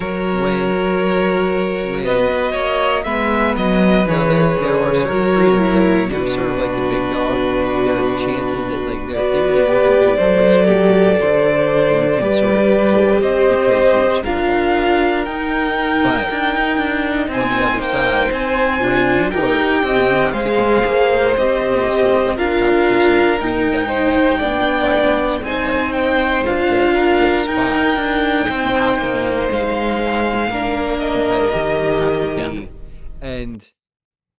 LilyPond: <<
  \new Staff \with { instrumentName = "violin" } { \time 4/4 \tempo 4 = 59 cis''2 dis''4 e''8 dis''8 | cis''2 b'2~ | b'4 d''2.~ | d''4 dis''4 f''4 g''4~ |
g''4 gis''8 g''8 gis''4 g''4 | f''4 dis''4 f''4 g''4~ | g''4 gis''8 g''8 f''4 g''4~ | g''4 f''4. dis''4. | }
  \new Staff \with { instrumentName = "violin" } { \time 4/4 ais'2 b'8 cis''8 b'4~ | b'4 ais'4 fis'2~ | fis'4 b'4 c''8 g'8 c''4 | b'4 c''4 ais'2~ |
ais'4 c''2 ais'8 dis''8 | c''2 ais'4. c''8 | d''4 c''4. ais'4. | c''2 ais'2 | }
  \new Staff \with { instrumentName = "viola" } { \time 4/4 fis'2. b4 | gis'4 fis'8 e'8 d'2~ | d'4 fis'8 g'8 a'2 | g'2 f'4 dis'4~ |
dis'2~ dis'8 f'8 g'4 | gis'4 g'4 f'4 dis'4 | d'4 dis'4 f'4 dis'4~ | dis'2 d'4 g'4 | }
  \new Staff \with { instrumentName = "cello" } { \time 4/4 fis2 b8 ais8 gis8 fis8 | e8 cis8 fis4 b,2~ | b,4 b4 fis4 d4 | g4 c'4 d'4 dis'4 |
d'16 dis'16 d'8 c'8 ais8 c'8 d'8 dis'8 c'8 | gis8 ais8 c'4 d'4 dis'4 | b4 c'4 d'4 dis'8 d'8 | c'8 ais8 gis4 ais4 dis4 | }
>>